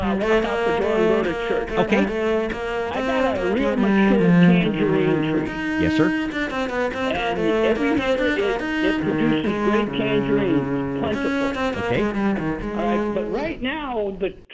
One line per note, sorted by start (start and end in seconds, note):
0.01 0.22 G3
0.22 0.43 A3
0.43 0.82 A#3
0.82 1.24 A3
1.25 1.67 A#3
1.69 1.89 A3
1.89 2.08 G3
2.08 2.50 A3
2.52 2.94 A#3
2.94 3.36 C4
3.36 3.57 A#3
3.58 3.77 G#3
3.77 4.19 G3
4.19 4.61 F3
4.64 5.45 D#3
5.45 6.29 D#4
6.31 6.50 D4
6.50 6.69 C4
6.69 6.90 B3
6.93 7.14 C4
7.16 7.36 A#3
7.36 7.76 A3
7.76 7.97 A#3
7.98 8.18 C4
8.18 8.39 D4
8.39 8.59 A#3
8.59 9.01 D#4
9.02 9.43 D#3
9.46 9.87 G#3
9.87 11.13 C#3
11.13 11.55 C#4
11.55 11.73 C4
11.73 11.94 A#3
11.95 12.14 G#3
12.14 12.35 G3
12.38 12.59 D#3
12.61 13.45 G#3